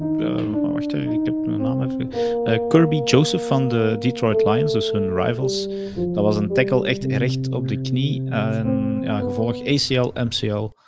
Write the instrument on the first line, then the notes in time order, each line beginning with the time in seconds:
tuba
0.00 D#4
0.53 D4
1.05 D#4
1.58 C4
2.13 A#3
4.30 A3
5.38 G3
5.96 F3
6.49 G3
7.00 C3
8.64 C4
9.18 B3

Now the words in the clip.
Uh, wacht even, ik heb mijn naam even. Uh, Kirby Joseph van de Detroit Lions, dus hun rivals. Dat was een tackle echt recht op de knie. En ja, gevolg ACL, MCL,